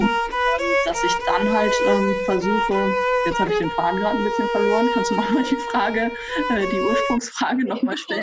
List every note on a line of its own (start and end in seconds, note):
0.00 0.29 A#4
0.31 0.58 B4
0.58 0.88 C#5
0.93 1.20 A#4
1.20 2.40 B4
2.41 2.71 A#4
2.71 3.31 B4
3.31 3.46 A#4
3.47 3.62 G#4
3.62 6.28 A#4
6.28 6.58 B4
6.61 7.18 C#5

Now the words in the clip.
Und ähm, dass ich dann halt ähm, versuche, jetzt habe ich den Faden gerade ein bisschen verloren. Kannst du nochmal die Frage, äh, die Ursprungsfrage nochmal stellen?